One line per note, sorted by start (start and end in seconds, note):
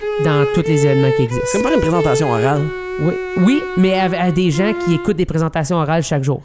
0.00 0.63 G#4
0.63 1.28 A4
1.29 1.92 B4
1.92 2.23 A4
2.23 2.55 G#4
2.55 4.49 F#4
4.52 5.16 F4